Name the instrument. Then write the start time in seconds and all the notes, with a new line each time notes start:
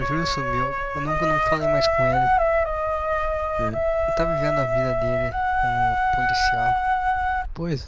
flute
0.00 C#5
1.06 D#5
1.60 E5
2.12 F#5
2.38 E5
2.64 D#5
3.72 E5
5.31 F#5